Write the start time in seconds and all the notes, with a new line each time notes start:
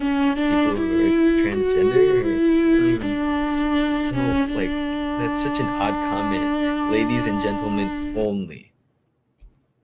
0.00 C#4
0.36 D4
0.76 E4
1.52 F#4
2.23 E4
3.01 D4
4.13 C#4
4.47 D4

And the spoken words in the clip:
people who are transgender? Or, I don't even. So like that's such an odd comment. Ladies and gentlemen only.